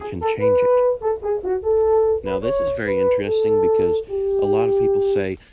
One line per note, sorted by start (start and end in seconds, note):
0.00 0.18 G#4
0.20 0.39 A4
0.39 1.00 B4
1.01 1.21 A4
1.22 1.42 G#4
1.43 1.63 F#4
1.63 2.23 A4
2.24 2.41 B4
2.41 2.82 C#5
2.84 3.25 B4
3.25 4.06 A4
4.08 5.25 G4